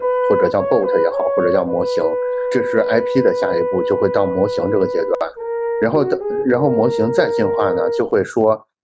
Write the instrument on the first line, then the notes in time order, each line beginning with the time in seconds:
horn
0.00 B4
0.57 C#5
0.83 B4
1.10 C#5
1.66 B4
5.36 A#4
5.92 F#4
6.20 G#4
6.48 A#4